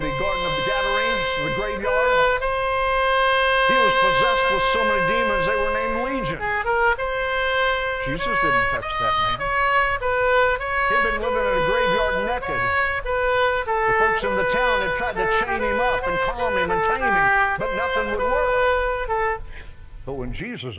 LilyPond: \new Staff \with { instrumentName = "oboe" } { \time 4/4 \tempo 4 = 99 c''2. b'4 | c''1~ | c''2~ c''8 gis'8 ais'8 c''8~ | c''4. cis''4 dis''4 cis''8~ |
cis''8 b'4 cis''4 b'4.~ | b'8 cis''4 b'4 a'4 b'8~ | b'4 a'8 g'16 b'8. c''8 b'8 a'8 | g'4 c''4 b'4. a'8 | }